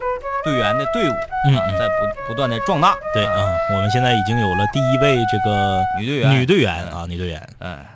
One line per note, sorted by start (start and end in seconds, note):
0.00 0.20 B4
0.21 0.42 C#5
0.42 0.83 D#5
0.83 1.26 E5
1.29 1.50 F#5
1.54 1.71 E5
1.71 2.14 D#5
2.15 3.01 C#5
3.01 3.44 D#5
3.44 3.86 E5
3.86 4.28 F#5
4.29 4.72 G#5
4.74 5.14 E5
5.14 6.00 F#5